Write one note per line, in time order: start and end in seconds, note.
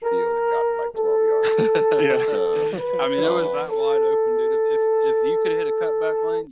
0.02 0.94 A#4
0.94 2.77 A4
2.77 3.68 B4
3.68 6.45 A4